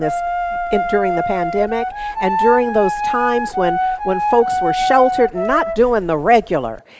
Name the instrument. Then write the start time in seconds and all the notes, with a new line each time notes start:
flute
0.00 F5
1.67 F#5
1.90 G#5
2.14 A5
2.59 G#5
3.51 F#5
3.98 G#5
4.40 F#5
5.34 E5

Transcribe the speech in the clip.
this in, during the pandemic and during those times when, when folks were sheltered and not doing the regular,